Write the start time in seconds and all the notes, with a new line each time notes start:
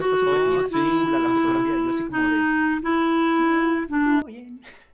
0.00 F#4
0.70 E4
2.10 D#4
2.81 E4
3.88 D4